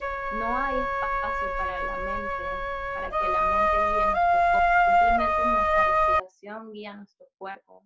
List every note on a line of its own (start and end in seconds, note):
0.00 3.11 C#5
3.11 4.14 D#5
4.14 5.17 F5
5.17 6.20 D#5